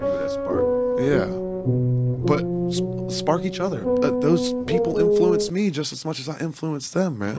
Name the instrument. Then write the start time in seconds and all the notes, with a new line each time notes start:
tuba
0.00 C#4
0.55 B3
1.11 F#3
1.65 B2
2.23 F3
2.75 F#3
3.83 B3
4.68 A#3
4.92 G#3